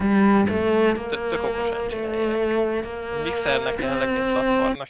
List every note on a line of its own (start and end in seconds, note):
0.00 0.47 G3
0.48 0.95 A3
0.95 1.90 A#3
1.90 2.83 A3
2.83 3.78 A#3
3.81 4.75 C4